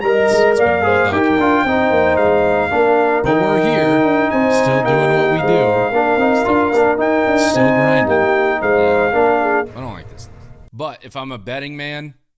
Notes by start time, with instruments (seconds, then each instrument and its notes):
0.00 tuba G3, trombone A#4, horn D#5, trumpet A#5
0.31 tuba G#3
0.57 tuba A#3, horn D5, trumpet F5
0.82 trombone G#4, horn C5
1.10 tuba D#4, trombone G4, horn A#4, trumpet G5
1.38 tuba D4, trombone F4
1.64 tuba C4, trombone D#4, horn C5
1.90 tuba A#3
2.16 tuba G#3, trumpet F5
2.70 tuba A#3, trombone D4, horn A#4
3.23 tuba D#3, trombone D#4, trumpet G5
3.76 tuba D#4
4.03 tuba D4
4.30 tuba C4, horn C5, trumpet G#5
4.84 tuba A#3, horn G4, trumpet G5
5.38 tuba G#3, horn C5, trumpet F5
5.90 tuba A#3, trombone D4, horn A#4
6.16 tuba C4, trombone D#4
6.45 tuba D4, trombone F4
6.73 tuba A#3, trombone D4
6.97 trombone D#4, tuba D#4, trumpet G5
7.25 tuba D4
7.51 tuba C4, horn C5, trumpet G#5
8.04 tuba A#3, horn G4, trumpet G5
8.60 tuba G#3, horn C5, trumpet F5
9.12 tuba A#3, trombone D4, horn A#4
9.41 horn G#4